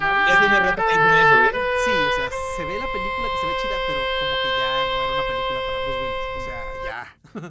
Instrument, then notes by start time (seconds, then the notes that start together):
oboe
0.00 G4
0.77 A4
1.52 B4
2.30 C5